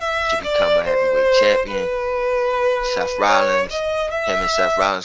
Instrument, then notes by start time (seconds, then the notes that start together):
violin
0.00 E5
0.43 D5
0.84 C5
1.66 B4
3.26 C#5
3.70 D#5
4.11 E5